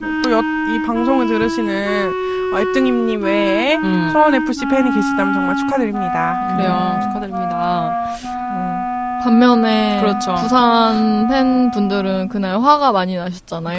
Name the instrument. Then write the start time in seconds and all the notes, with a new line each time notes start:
clarinet
0.00 D#4
0.91 E4
1.83 F#4
3.19 E4
3.66 D#4
4.55 C#4
5.90 B3
7.29 A#3
8.19 B3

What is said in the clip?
또이 방송을 들으시는 어, 애ตึ님님 외에 음. 수원 FC 팬이 계시다면 정말 축하드립니다. 그래요. 네. 축하드립니다. 반면에 그렇죠. 부산 팬분들은 그날 화가 많이 나셨잖아요.